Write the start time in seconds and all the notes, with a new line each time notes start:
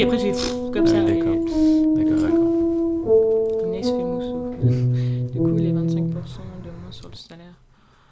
0.00 B3
0.76 E4
1.51 D#4
2.27 E4
3.06 A3
3.81 B3
4.62 B2
5.35 E3